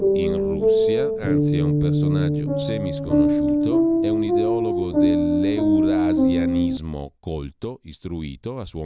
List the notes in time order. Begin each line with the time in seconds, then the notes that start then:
0.00 G3
0.59 A3
1.23 D3
2.46 C#4
3.09 D4
3.69 E4
4.28 F4
4.93 D4
5.56 D#4
6.16 C4